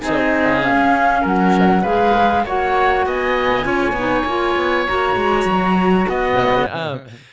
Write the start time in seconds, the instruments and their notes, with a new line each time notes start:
0.00 cello C4, clarinet D#4, oboe G#4, flute D#5
0.62 cello C#4, clarinet C#4, flute F5
1.21 cello F#3, oboe A#4, flute F#5
1.81 cello G#3, clarinet G#4, oboe B4, flute F5
2.45 cello A#3, clarinet F#4, oboe C#5, flute F#5
3.06 cello B3, oboe D#5, flute G#5
3.62 cello C#4, clarinet F4, oboe C#5
3.92 cello B3
3.98 clarinet D#4
4.25 cello A#3, clarinet F4
4.56 cello B3
4.87 cello A#3, clarinet F#4, flute A#5
5.15 cello G#3
5.45 cello F#3
6.08 cello B3, oboe D#5, flute F#5